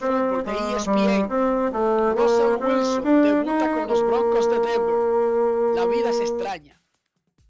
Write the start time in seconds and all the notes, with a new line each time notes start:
0.00 C4
0.45 G#3
0.85 G3
1.28 C4
1.72 A3
2.15 A#3
2.59 C4
3.03 D4
3.45 D#4
3.88 A#3